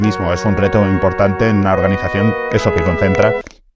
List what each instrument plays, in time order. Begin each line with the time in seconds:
0.00 tuba F#3, trombone F#4, horn A#4, trumpet C#5
1.71 tuba B3, horn B4, trumpet D#5
2.14 tuba A#3
2.56 tuba G#3, trombone G#4, trumpet E5
3.01 trombone B3